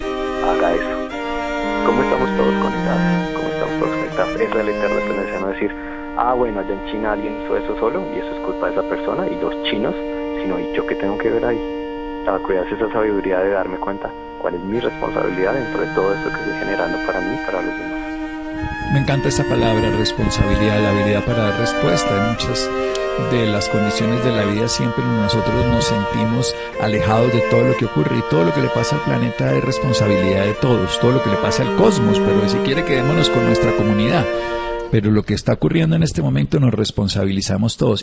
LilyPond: <<
  \new Staff \with { instrumentName = "violin" } { \time 4/4 \tempo 4 = 55 dis''4 f''4 g''2 | f''1~ | f''1~ | f''4. g''2~ g''8~ |
g''4 gis''8 ais''4 gis''4 g''8 | f''8 dis''4 f''8 dis''8 d''4.~ | d''8 c''4 d''4. c''4 | d''4 dis''4 f''8. dis''16 d''4 | }
  \new Staff \with { instrumentName = "violin" } { \time 4/4 g'4 ais'2~ ais'8 c''16 d''16 | c''4 ais'2.~ | ais'1~ | ais'1~ |
ais'2~ ais'8 c''4 d''8~ | d''8 c''2 ais'4.~ | ais'8 c''4 ais'4. c''4 | ais'2 c''4. ais'8 | }
  \new Staff \with { instrumentName = "viola" } { \time 4/4 dis'4 d'4 dis'2~ | dis'4 d'2.~ | d'1~ | d'4. dis'2~ dis'8~ |
dis'4. f'4 dis'4 d'8~ | d'8 g'4 f'2~ f'8~ | f'1~ | f'4 g'4 f'2 | }
  \new Staff \with { instrumentName = "cello" } { \time 4/4 c'4 ais8 gis8 g8 f8 dis4 | gis4 ais2.~ | ais1~ | ais4. dis2 dis'8~ |
dis'4. d'4 c'4 b8~ | b8 c'8 ais8 a4 ais4.~ | ais8 a4 ais4. a4 | ais8 a8 g4 a4 ais4 | }
>>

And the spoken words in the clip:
haga eso. ¿Cómo estamos todos conectados? ¿Cómo estamos todos conectados? Esa es la interdependencia, no decir, ah, bueno, allá en China alguien hizo eso solo y eso es culpa de esa persona y los chinos, sino, ¿y yo qué tengo que ver ahí? La cuidar esa sabiduría de darme cuenta cuál es mi responsabilidad dentro de todo esto que estoy generando para mí y para los demás. Me encanta esa palabra, responsabilidad, la habilidad para dar respuesta. Hay muchas de las condiciones de la vida siempre nosotros nos sentimos alejados de todo lo que ocurre y todo lo que le pasa al planeta es responsabilidad de todos, todo lo que le pasa al cosmos, pero si quiere quedémonos con nuestra comunidad. Pero lo que está ocurriendo en este momento nos responsabilizamos todos.